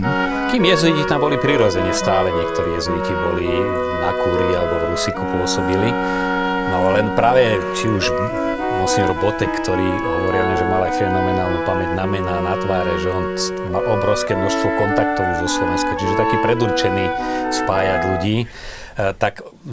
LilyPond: <<
  \new Staff \with { instrumentName = "flute" } { \time 4/4 \tempo 4 = 105 fis''4 cis''4 dis''4 e''8 dis''8 | cis''2 dis''2 | e''4 fis''2.~ | fis''4 cis''4 dis''8 e''8 fis''4 |
gis''2 fis''2 | gis''4 cis''2. | d''4 e''4 fis''4 gis''4 | a''4 fis''2 e''4 | }
  \new Staff \with { instrumentName = "oboe" } { \time 4/4 ais'8 b'8 cis''8 ais'8 b'2~ | b'4 ais'4 b'2~ | b'4 ais'2.~ | ais'2 b'2~ |
b'4 cis''2 b'4~ | b'4 ais'2. | b'4 a'2 b'4 | cis''4 b'4. a'8 gis'4 | }
  \new Staff \with { instrumentName = "clarinet" } { \time 4/4 cis'4 fis'2 e'8 fis'8 | gis'4 fis'2. | gis'4 cis'2.~ | cis'4 fis'4. e'8 fis'8 dis'8 |
e'2. dis'4 | e'4 fis'2.~ | fis'4 e'4 d'2 | e'2 dis'4 b4 | }
  \new Staff \with { instrumentName = "bassoon" } { \time 4/4 fis8 gis8 ais8 fis8 b8 ais8 gis8 fis8 | e4 fis4 b,4 b8 ais8 | gis4 fis2.~ | fis2 b8 cis'8 dis'8 b8 |
e'8 dis'8 cis'8 b8 a4 b4 | e4 fis2. | b4 cis'4 d'4 b4 | a4 b4 b,4 e4 | }
>>